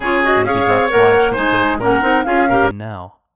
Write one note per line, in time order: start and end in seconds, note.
0.00 0.43 C#3
0.00 0.23 F4
0.00 0.44 G#4
0.00 0.24 C#5
0.23 0.45 F#4
0.23 0.45 D#5
0.43 0.65 C#4
0.43 0.89 G#4
0.43 1.32 C#5
0.43 0.90 F5
0.68 0.90 C4
0.89 1.37 A#3
0.89 1.34 A#4
0.89 1.33 F#5
1.32 1.82 G#3
1.32 1.79 D#4
1.32 1.77 C5
1.32 1.78 G#5
1.79 2.02 A#3
1.79 2.01 C#4
1.79 2.25 A#4
1.79 2.24 F#5
2.01 2.24 C4
2.01 2.24 D#4
2.24 2.70 C#4
2.24 2.47 F4
2.24 2.48 G#4
2.24 2.69 F5
2.48 2.71 G4
2.48 2.71 A#4